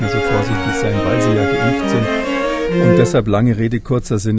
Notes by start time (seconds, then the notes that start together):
0.00 C#4 G#4 F5
0.25 B3
0.45 A#3 A#4 F#5
0.92 C4 D#4 D#5
1.15 G#4
1.36 C#4 F5
1.79 G3 A#4 D#5
2.01 A3 C4 C5
2.23 A#3 C#4 C#5
2.44 D#4 A#4
2.67 F3 F4 C5
2.91 A4